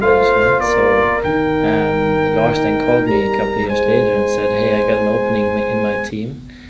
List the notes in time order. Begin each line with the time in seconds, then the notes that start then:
0.00 A3 F4 C5 F5
0.60 A#3 A#4 D5
1.22 D#3 D#4 G5
2.46 D#4
3.06 G3 A#5
3.68 G#3 C5 G#5